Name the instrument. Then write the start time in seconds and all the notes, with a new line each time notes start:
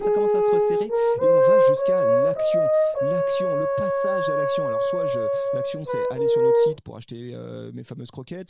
horn
0.00 G#4
0.89 A#4
1.18 C5
1.76 C#5
2.35 D#5
2.94 C#5
5.85 B4
6.15 A#4